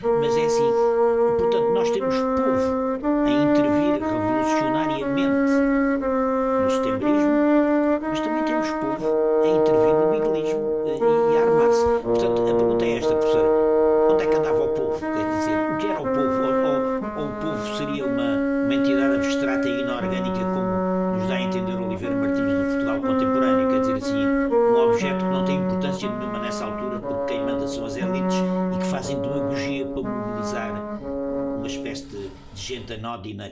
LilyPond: \new Staff \with { instrumentName = "bassoon" } { \time 4/4 \tempo 4 = 60 ais2 c'4 d'4 | dis'4 cis'4 c'4 d'4 | dis'4 dis2 ais4 | ais,4 dis2 dis'4 |
c'4 gis4 cis'2 | fis2 cis'4 c'4 | cis'8 ais8 fis4 gis4 cis4 | fis4 cis4 gis4 cis4 | }